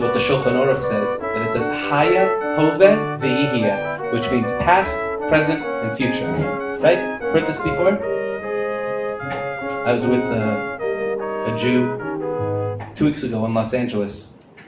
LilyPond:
<<
  \new Staff \with { instrumentName = "trumpet" } { \time 4/4 \tempo 4 = 150 d''4 fis''4 d''4 e''4 | fis''4 e''4 fis''4 d''4 | fis''4 g''4 fis''8 e''8 d''4 | e''4 fis''2 gis''8 fis''8 |
f''8 fis''8 gis''4 fis''4 f''4 | dis''2. f''4~ | f''4 fis''4 f''4 dis''4 | cis''4 b'4 ais'8 gis'4. | }
  \new Staff \with { instrumentName = "horn" } { \time 4/4 b'4 cis''4 b'4 a'4~ | a'8 b'8 cis''4 d''4 a'4 | d''2 cis''4 b'4 | a'4. b'8 cis''4 gis'4~ |
gis'2 ais'8 c''8 cis''4~ | cis''4 c''2 cis''4 | gis'2. ais'4~ | ais'4. gis'8 g'4 dis'4 | }
  \new Staff \with { instrumentName = "trombone" } { \time 4/4 fis'2. e'4 | fis'8 g'8 a'2 fis'4 | a'4 d'8 e'8 fis'2 | e'4 d'4 cis'4 dis'4 |
cis'4 dis'4 cis'8 dis'8 f'8 cis'8 | ais'4 gis'2. | cis'4 dis'4 cis'4 ais4 | dis'2 cis'8 b4. | }
  \new Staff \with { instrumentName = "tuba" } { \time 4/4 b4 ais4 b4 cis'4 | d'4 a4 d'4 d4 | d'8 cis'8 b4 ais4 b4 | cis'4 d'4 ais4 c'4 |
cis'4 c'4 ais4 gis4 | g4 gis2 cis4 | cis'4 c'4 cis'4 g4~ | g4 gis4 dis4 gis,4 | }
>>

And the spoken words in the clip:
what the Shulchan Aruch says, that it says Haya, Hove, V'yihiyah, which means past, present, and future. Right? Heard this before? I was with a, a Jew two weeks ago in Los Angeles,